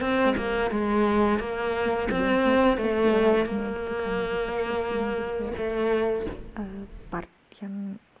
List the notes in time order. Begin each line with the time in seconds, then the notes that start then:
0.00 C4
0.37 A#3
0.71 G#3
1.39 A#3
2.10 C4
2.76 A3
3.45 A#3
5.57 A3